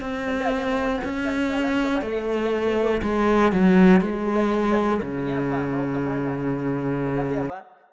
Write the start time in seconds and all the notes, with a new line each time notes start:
0.00 C4
1.03 C#4
2.01 A3
3.02 G#3
3.52 F#3
4.00 G#3
5.01 C#3